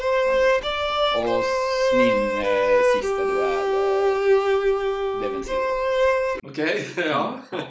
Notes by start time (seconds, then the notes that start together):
0.00 C5
0.63 D5
1.26 C5
2.43 B4
3.02 G4
5.47 C5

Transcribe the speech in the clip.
han är otroligt bra. Och min eh, sista då är eh, Devin Sidorov. Okej, ja.